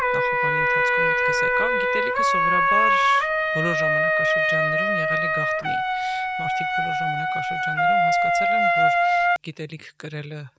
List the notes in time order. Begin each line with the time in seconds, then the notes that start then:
0.00 B4
2.14 C#5
3.20 D#5
5.63 F#5
7.76 F5